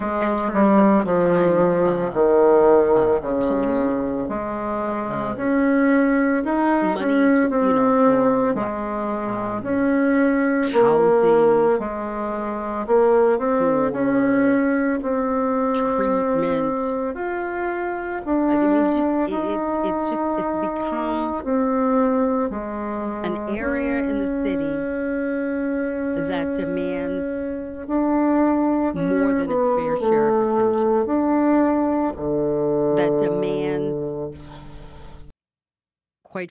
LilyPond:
\new Staff \with { instrumentName = "bassoon" } { \time 4/4 \tempo 4 = 56 gis8 g8 f4 dis4 cis4 | gis4 cis'4 dis'8 cis'8 c'4 | gis4 cis'4 ais4 gis4 | ais8 c'8 cis'4 c'2 |
f'4 d'4 dis'2 | c'4 gis4 cis'2~ | cis'2 d'4 cis'8 b8 | a4 d'4 d2 | }